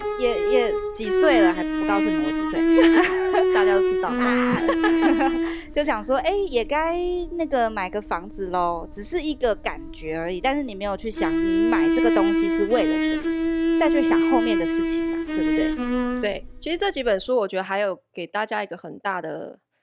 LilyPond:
\new Staff \with { instrumentName = "viola" } { \time 4/4 \tempo 4 = 118 gis'2 fis'8 e'8 dis'4~ | dis'4 e'4 fis'2 | b4 e'2 dis'4~ | dis'1~ |
dis'1~ | dis'2 e'2~ | e'4 dis'4 e'2~ | e'2 dis'4 b4 | }